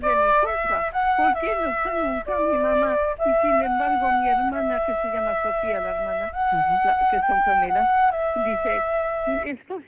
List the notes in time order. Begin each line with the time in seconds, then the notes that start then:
0.02 D5
0.46 E5
0.92 F#5
1.34 E5
2.25 D5
3.18 E5
3.62 F#5
4.53 E5
6.32 F#5
7.21 G5
7.67 F#5
8.11 E5